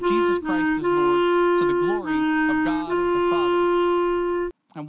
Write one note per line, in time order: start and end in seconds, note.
0.00 0.41 F4
0.41 0.80 D#4
0.80 2.02 F4
2.02 2.84 D#4
2.86 4.51 F4